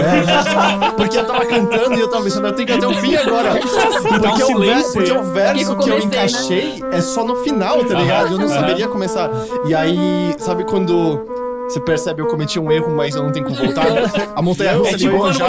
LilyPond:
\new Staff \with { instrumentName = "bassoon" } { \time 4/4 \tempo 4 = 133 f4 g4 a4 ais4 | b4 c'4 g4 c'4 | b4 a4 b4 c'4 | g2 c4 c'4 |
b8 a8 b4 e'8 d'8 c'8 b8 | a4 b8 cis'8 d'4 a4~ | a4 b2 ais8 gis8 | ais4 c'4 cis'4 gis4 | }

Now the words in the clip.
É, né? Porque eu tava cantando e eu tava pensando, eu tenho que ir até o fim agora. Porque, um o, ver- porque o verso Que que eu que eu comecei, né? encaixei é só no final, tá ligado? Eu não saberia começar. E aí, sabe quando você percebe eu cometi um erro, mas eu não tenho como voltar? A montanha russa É tipo quando já.